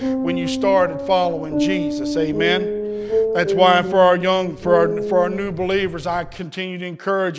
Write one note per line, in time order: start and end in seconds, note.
0.00 0.72 C4
0.72 1.49 C#4
1.51 2.28 D4
2.32 3.08 G#3
3.08 3.43 A3
3.43 3.81 G3
3.81 4.58 F#3
4.64 5.41 G#3